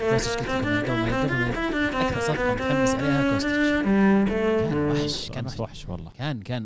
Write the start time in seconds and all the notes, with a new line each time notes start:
0.00 A3
0.21 A#3
0.46 C4
0.63 D4
0.87 E4
1.09 C4
1.28 F4
1.55 E4
1.72 D4
1.92 C4
2.13 A#3
2.36 B3
2.58 C4
3.00 C#4
3.42 D4
3.84 G3
4.29 A3
4.69 D3